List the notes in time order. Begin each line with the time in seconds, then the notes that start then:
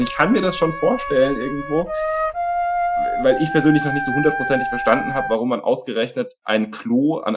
0.00 C#5
1.85 D#5
2.33 F5
3.28 G5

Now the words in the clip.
Ich kann mir das schon vorstellen irgendwo, weil ich persönlich noch nicht so hundertprozentig verstanden habe, warum man ausgerechnet ein Klo an